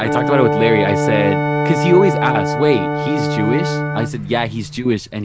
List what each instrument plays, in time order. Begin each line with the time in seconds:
0.00 tuba D3, trombone D4, horn A4, trumpet F#5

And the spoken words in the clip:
I talked about it with Larry. I said because he always asks, "Wait, he's Jewish?" I said, "Yeah, he's Jewish and